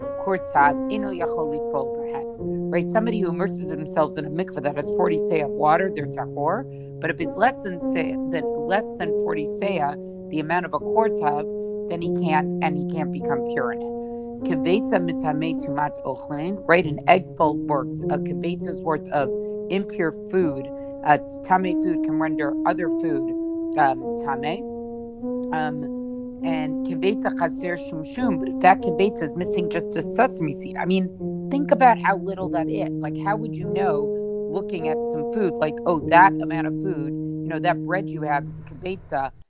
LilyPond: \new Staff \with { instrumentName = "tuba" } { \time 4/4 \tempo 4 = 50 cis'8 c'8 ais4 f4 fis4 | gis4 cis4 cis'8 c'8 ais8 gis8 | fis4 gis4 f4 ais4 | c'4 cis'4 cis8 dis8 f8 fis8 |
gis4 cis'4 dis'4 e'4 | ais4 b4 c'4 cis'8 c'8 | ais8 gis8 fis4 f4 dis4 | gis4 ais4 dis2 | }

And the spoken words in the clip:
kurtav behen. Right, somebody who immerses themselves in a mikveh that has 40 seah of water, they're tahor. But if it's less than say than less than 40 seah, the amount of a kortav, then he can't and he can't become pure in it. Kevetza mitame tumat ochlin, right? An egg bolt works. A kevetza's worth of impure food, uh, tame food can render other food um, tame. Um, and kibetza chaser shum shum. But if that kibetza is missing just a sesame seed, I mean, think about how little that is. Like, how would you know looking at some food, like, oh, that amount of food, you know, that bread you have is a kibetza.